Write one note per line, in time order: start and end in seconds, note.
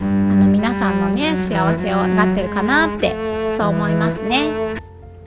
0.00 0.58 G2
0.58 1.18 G3
1.22 1.51 F#3
1.51 1.78 E3
1.78 2.38 F#3
2.39 2.99 G#3
3.00 3.60 A3
3.60 4.16 E3
4.16 4.75 A3